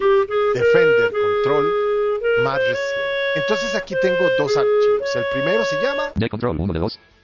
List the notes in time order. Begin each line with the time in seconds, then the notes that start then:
0.00 G4
0.28 G#4
0.58 A#4
1.11 G#4
2.20 A#4
2.52 C5
2.73 C#5
3.90 C5
4.45 G#4
4.99 C#5